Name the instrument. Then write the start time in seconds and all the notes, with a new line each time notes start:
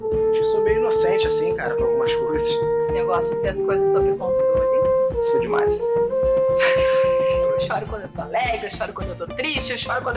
horn
0.00 A4
1.62 A#4
3.53 G4
4.19 C5
5.13 A#4
5.45 G#4
5.79 A#4
6.09 C5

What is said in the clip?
Acho que sou meio inocente, assim, cara, pra algumas coisas. Assim, eu gosto de ter as coisas sob controle. Sou demais. Eu choro quando eu tô alegre, eu choro quando eu tô triste, eu choro quando